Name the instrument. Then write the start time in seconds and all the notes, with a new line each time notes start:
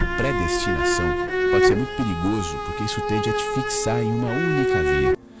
cello
0.00 F4
1.29 F#4
1.71 G#4
4.28 F#4